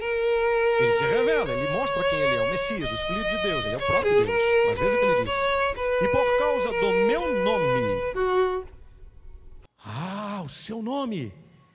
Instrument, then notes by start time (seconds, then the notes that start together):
violin
0.00 A#4
1.45 C#5
2.80 D#5
3.79 C#5
4.02 G#4
4.26 A#4
4.76 B4
5.25 C#5
5.76 B4
6.69 A#4
7.19 B4
8.14 F#4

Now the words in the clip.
Ele se revela, ele mostra quem ele é, o Messias, o escolhido de Deus, ele é o próprio Deus. Mas veja o que ele diz: E por causa do meu nome, ah, o seu nome,